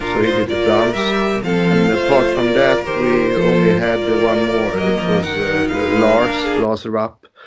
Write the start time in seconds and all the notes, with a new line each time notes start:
0.00 A#2 D4 F4 A#4
0.23 D#4 C5
0.46 A#3 F4 A#4 D5
0.73 A3
0.93 G3 G4 E5
1.42 F3 C4 A4 F5
1.90 A3 F4 C5
2.34 A#3 A#4 D5
2.85 D#3 G4 C5
3.34 F3 F4 A4
3.80 A#3 A#4 D5
4.73 F#3 A#3 D#5
5.00 F3
5.22 D#3 D#4 F#5
5.67 G#3 B4 F5
6.17 A#3 D4 A#4
6.44 G#4